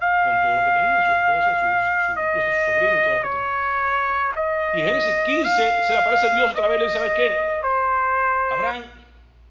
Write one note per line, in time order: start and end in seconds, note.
0.00 2.16 F5
2.16 3.23 D#5
3.23 4.32 C#5
4.35 5.44 D#5
5.44 6.53 F5
6.54 7.62 D#5
7.62 8.71 C5